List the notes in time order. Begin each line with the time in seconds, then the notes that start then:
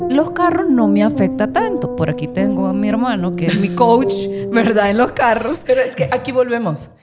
0.00 F4
0.37 E4
0.77 D4
1.13 C4
1.56 B3
2.37 C4
3.17 F3
4.00 G3